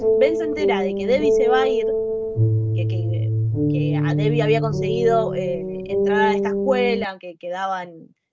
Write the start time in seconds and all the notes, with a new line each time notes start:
0.00 A3
0.58 G3
1.20 A3
2.35 A2
3.53 D3
4.71 F#3
5.88 G3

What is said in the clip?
Ben se entera de que Debbie se va a ir, que, que, a Debbie había conseguido eh, entrar a esta escuela, que quedaba en,